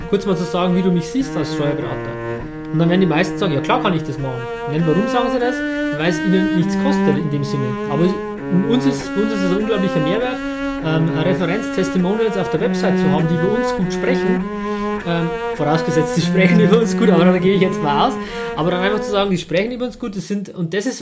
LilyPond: \new Staff \with { instrumentName = "cello" } { \time 4/4 \tempo 4 = 100 ais2 dis4 ais,4 | dis2. ais4 | c'4 d'4 dis'4 g4 | gis2 cis4 cis'4 |
c'4 cis'4 cis4 cis'4 | ais4 fis4 b4 fis4 | gis4 ais4 b4 f4 | fis4 gis4. ais8 b4 | }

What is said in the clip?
Kurz mal zu sagen, wie du mich siehst als Steuerberater. Und dann werden die meisten sagen, ja klar kann ich das machen. Und dann, warum sagen sie das? Weil es ihnen nichts kostet in dem Sinne. Aber und uns ist, für uns ist es ein unglaublicher Mehrwert, ähm, eine Referenz, Testimonials auf der Website zu haben, die über uns gut sprechen. Ähm, vorausgesetzt, sie sprechen über uns gut, aber da gehe ich jetzt mal aus. Aber dann einfach zu sagen, die sprechen über uns gut, das sind, und das ist